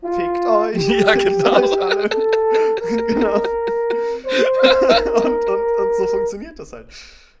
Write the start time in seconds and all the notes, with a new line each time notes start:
0.02 F4
0.73 G4
2.10 A4
2.80 A#4
4.24 C5
4.93 A#4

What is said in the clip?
Fegt euch. Ja, genau. Euch alle. genau. und, und, und so funktioniert das halt.